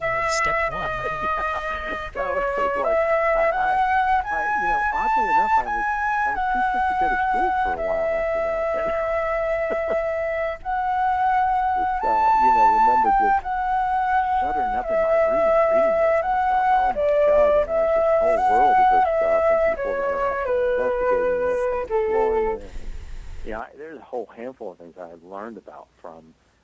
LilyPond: \new Staff \with { instrumentName = "flute" } { \time 4/4 \tempo 4 = 85 e''4 dis''2 cis''4 | e''4 fis''4 gis''4 a''4 | gis''4 fis''2 e''4~ | e''2. fis''4~ |
fis''4 a''4. g''8 fis''4~ | fis''4 e''2 fis''4 | d''4 e''4 fis''4 e''4 | cis''4 b'2 a'4 | }